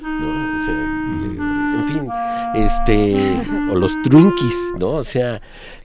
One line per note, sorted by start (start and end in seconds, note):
0.00 1.35 D#4
1.35 2.03 D4
2.05 3.07 A#3
3.09 3.43 C4
3.44 3.76 D4
3.76 4.10 D#4
4.10 4.78 F4